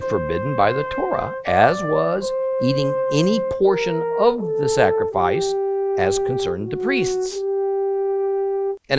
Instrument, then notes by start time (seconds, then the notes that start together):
horn
0.00 C5
1.45 D5
2.20 C5
3.64 A#4
4.39 A4
5.12 G4
6.59 F#4
7.31 G4